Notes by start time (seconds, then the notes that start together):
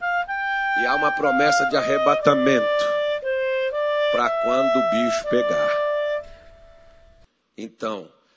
0.00 F5
0.27 G5
1.22 F5
1.71 D#5
2.20 D5
3.22 C5
3.71 D5
4.22 E5
5.23 D5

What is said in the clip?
e há uma promessa de arrebatamento para quando o bicho pegar. Então,